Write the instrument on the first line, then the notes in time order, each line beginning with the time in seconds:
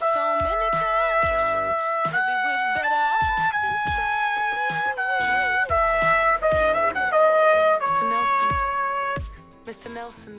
trumpet
0.00 E5
2.13 F#5
2.82 A5
3.52 G#5
4.96 F#5
5.69 E5
6.41 D#5
6.73 E5
6.94 F#5
7.12 D#5
7.80 C#5